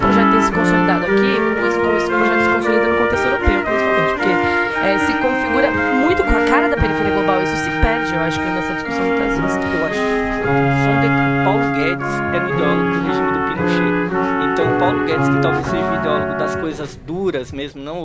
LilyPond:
<<
  \new Staff \with { instrumentName = "trumpet" } { \time 4/4 \tempo 4 = 115 a'4 d''2~ d''8 dis''8 | f''4 d''4 g''8 f''8 dis''4 | f''4 g''2 f''4~ | f''4 g''2.~ |
g''4 f''4 dis''2 | f''2. cis''4~ | cis''4 a'4 b'4 a'4 | gis'2 fis'2 | }
  \new Staff \with { instrumentName = "trumpet" } { \time 4/4 e'4 a'4 ais'2 | c''4 ais'2 c''4 | ais'2 c''2 | ais'1~ |
ais'2. gis'4~ | gis'2. f'4 | gis'4 fis'4 gis'4 fis'4~ | fis'4 f'4 cis'2 | }
  \new Staff \with { instrumentName = "clarinet" } { \time 4/4 cis'4 d'4 g'4 f'4~ | f'2 g'8 f'8 g'4 | f'4 dis'2. | d'4 dis'2.~ |
dis'4 cis'2 c'4 | cis'2. gis4 | cis'2 d'4 cis'4 | d'4 cis'8 b8 a2 | }
  \new Staff \with { instrumentName = "double bass" } { \time 4/4 g4 f4 g8 a8 ais4 | a4 ais4 dis'8 d'8 c'4 | d'4 dis'8 d'8 c'8 ais8 gis4 | ais4 dis2. |
dis'4 ais4 fis4 gis4 | cis1 | f4 fis4 f4 fis4 | b,4 cis4 fis2 | }
>>